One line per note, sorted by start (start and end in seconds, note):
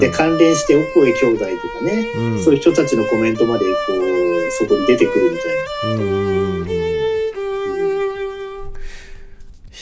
0.00 0.67 D5
0.67 1.34 C5
1.34 2.68 A#4
2.68 3.35 C5
3.35 4.01 D5
4.01 4.67 C5
4.68 5.00 D5
5.00 5.32 B4
5.32 5.66 C5
5.66 5.98 D5
5.98 6.65 G4
6.67 7.33 A4
7.35 8.68 G4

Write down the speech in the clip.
で、関連してお声兄弟とかね、うんそういう人たちのコメントまで、こう、そこに出てくるみたいな。うんうんうんうん。うん